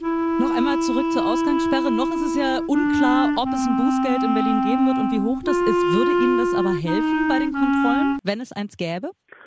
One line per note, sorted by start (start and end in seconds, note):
0.00 2.70 E4
2.70 3.38 D4
3.42 5.43 C4
5.43 6.79 F4
6.84 7.50 D#4
7.50 8.18 C#4